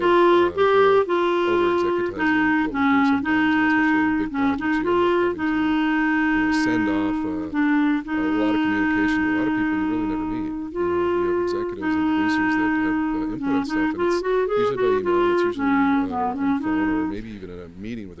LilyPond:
\new Staff \with { instrumentName = "clarinet" } { \time 4/4 \tempo 4 = 112 f'4 g'4 f'2 | dis'4 cis'4 dis'2 | cis'8 dis'8 f'4 dis'2~ | dis'2 d'4 dis'4~ |
dis'1 | f'2 dis'2~ | dis'4 cis'8 dis'8 f'8 fis'8 gis'8 fis'8 | f'4 cis'4 b8 cis'8 dis'4 | }